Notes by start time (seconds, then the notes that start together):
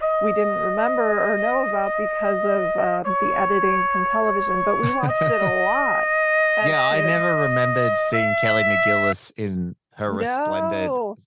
0.00 D#5
3.04 C#5
5.07 D#5
8.12 E5